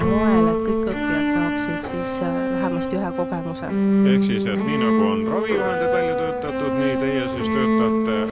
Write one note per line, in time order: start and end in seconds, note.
0.00 0.91 A3
0.92 1.85 D4
1.86 3.68 C4
3.68 4.59 G3
4.59 5.51 A3
5.56 6.46 B3
6.46 7.38 C4
7.38 8.30 A3